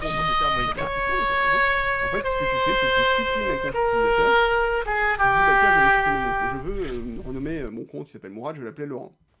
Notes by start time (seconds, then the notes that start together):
0.00 D#5
0.76 C#5
2.23 C5
3.73 A#4
4.85 G#4
5.18 G4